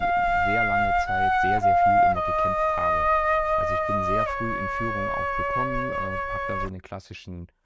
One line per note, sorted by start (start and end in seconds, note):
0.00 1.06 F5
1.06 1.59 F#5
1.61 2.14 F5
2.14 4.26 D#5
4.26 6.67 C#5